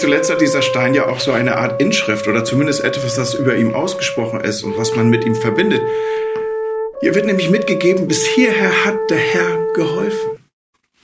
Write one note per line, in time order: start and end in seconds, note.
0.00 1.15 C5
1.17 4.62 C#5
4.62 6.92 A4
6.94 8.07 C#5
8.07 10.36 A4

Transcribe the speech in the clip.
zuletzt hat dieser Stein ja auch so eine Art Inschrift oder zumindest etwas, das über ihm ausgesprochen ist und was man mit ihm verbindet. Hier wird nämlich mitgegeben, bis hierher hat der Herr geholfen.